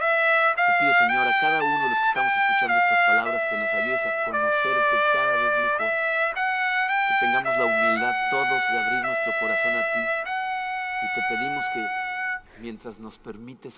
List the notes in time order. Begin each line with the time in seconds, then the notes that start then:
0.00 E5
0.57 F5
1.09 G5
1.60 A5
2.15 G5
2.68 F5
3.25 E5
4.32 D5
5.79 E5
6.35 F#5
6.88 G5
7.44 E5
7.96 F#5
9.03 E5
10.25 F#5